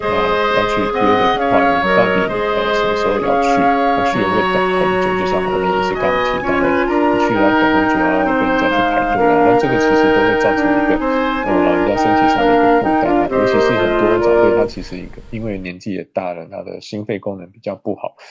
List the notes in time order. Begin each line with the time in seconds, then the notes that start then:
0.00 G#3 G#4 C5 D#5
0.91 C4 D#5 F#5
1.35 C#4 C#5 F5
1.82 F#3 A#4 D#5
2.28 G#3 G#4 C5
3.19 C#4 C#5 F5
4.12 F#3 F#4 A#5
5.49 A#4
5.94 B3 D#5 G#5
6.41 C#4 F4 C#5
6.62 B4
6.87 D4 A#4 A#5
7.32 D#4 G5
8.24 C4 C5
8.70 G#3 F5
9.16 A#3 D4 A#4
9.60 D#3 D#4 G5
10.54 D4
10.98 C4 C5 G#5
11.44 D4 F4 A#4
11.91 D#4 G5
12.36 A#3 D4 F5
12.81 D#4 G5
13.03 D4 F4 F5
13.28 C4 G4 C5 D#5
13.51 A#3
13.74 A3 F4
14.17 A#3 A#4 D5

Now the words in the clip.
那要去约的话，你到底呃什么时候要去？那去了会等很久？就像文明医师刚刚提到，哎，你去了要等很久，要跟人家去排队啊。那这个其实都会造成一个呃老人家身体上的一个负担啊。尤其是很多长辈，他其实一个因为年纪也大了，他的心肺功能比较不好，